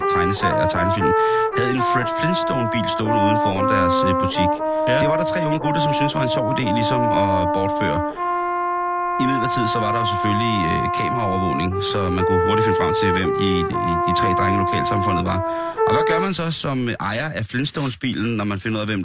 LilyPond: \new Staff \with { instrumentName = "trombone" } { \time 4/4 \tempo 4 = 118 g'8. f'16 dis'8 e'8 a'4 g'8 f'8 | e'2 d'4 c'4~ | c'8 d'8 dis'2 d'4 | dis'4 d'2. |
f'1~ | f'2. g'4 | a'2 g'4 f'4~ | f'2 e'4 a'4 | }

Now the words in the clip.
tegneserier og tegnefilm, havde en Fred Flintstone-bil stående uden foran deres øh, butik. Ja. Ja. Det var der tre unge gutter, som syntes var en sjov idé, ligesom at bortføre. I midlertid så var der jo selvfølgelig øh, kameraovervågning, så man kunne hurtigt finde frem til, hvem de, de, de tre drenge i lokalsamfundet var. Og hvad gør man så som ejer af Flintstones-bilen, når man finder ud af, hvem